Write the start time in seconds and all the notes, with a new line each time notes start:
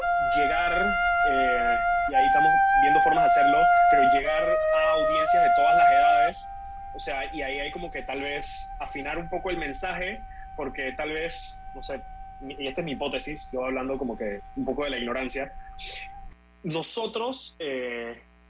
0.00 F5
2.11 G5
3.14 F5
4.23 D#5
5.25 F5
6.27 G5